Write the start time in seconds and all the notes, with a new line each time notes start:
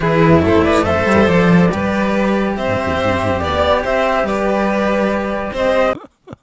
0.00 E3 E4 G#4 B4
0.42 A3 A4 C5
0.64 B4 D5
0.82 A4 C5 E5
1.05 G3
1.27 F3 D5
1.70 G3 G4 B4
2.55 C4 C5 E5
3.39 B3 D5
3.83 C4 C5 E5
4.23 G3 B4 D5
5.52 C4 C5 D#5